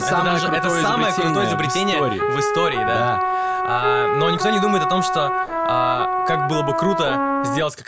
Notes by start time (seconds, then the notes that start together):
0.00 F#4
2.18 G#4
2.74 F#4
3.82 G#4
4.39 F#4
5.48 E4
5.98 F#4
6.51 E4
7.08 C#4